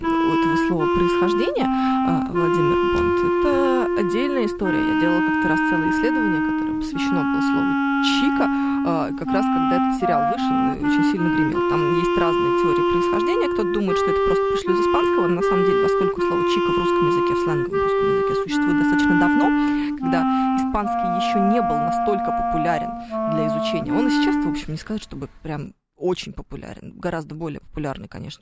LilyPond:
\new Staff \with { instrumentName = "clarinet" } { \time 4/4 \tempo 4 = 78 e'4 f'4 c'4 f'4~ | f'2 dis'2~ | dis'4 cis'2. | c'4 ais8 c'8 d'8 dis'8 f'4~ |
f'2 g'4 f'4 | g'4 f'2 g'4 | d'2 c'4 ais4~ | ais2 a4 d'4 | }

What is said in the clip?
у этого слова происхождения, а, Владимир Бонд. Это отдельная история. Я делала как-то раз целое исследование, которое посвящено было слову Чика, а, как раз когда этот сериал вышел, очень сильно гремел. Там есть разные теории происхождения. Кто-то думает, что это просто пришло из испанского. На самом деле, поскольку слово чика в русском языке, в сленговом русском языке существует достаточно давно, когда испанский еще не был настолько популярен для изучения. Он и сейчас, в общем, не сказать, чтобы прям очень популярен, гораздо более популярный, конечно,